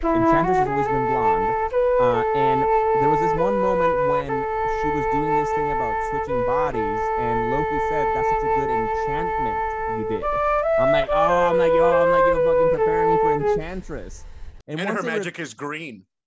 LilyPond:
\new Staff \with { instrumentName = "flute" } { \time 4/4 \tempo 4 = 141 e'4 fis'8 gis'8 a'2 | b'4 a'2. | b'2 a'2~ | a'2~ a'8. b'4 a'16~ |
a'1~ | a'1 | d''4 e''4 d''8 c''8 b'4 | c''4 b'4 a'4. gis'8 | }